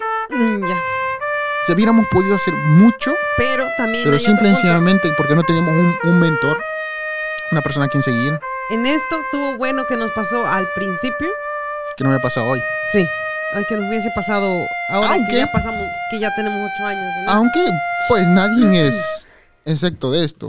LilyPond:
\new Staff \with { instrumentName = "trumpet" } { \time 4/4 \tempo 4 = 100 a'8 b'8 c''4 d''4 c''4~ | c''4 d''4 e''4 f''4 | d''4 c''4 ais'4 dis''4~ | dis''4 d''4 c''2 |
d''1 | dis''2. f''4~ | f''2. g''4~ | g''4 f''2 dis''4 | }